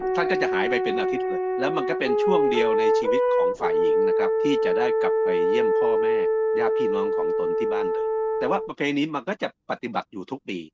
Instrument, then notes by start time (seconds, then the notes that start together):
horn
0.00 F#4
2.04 G#4
2.54 A4
3.04 B4
3.59 A4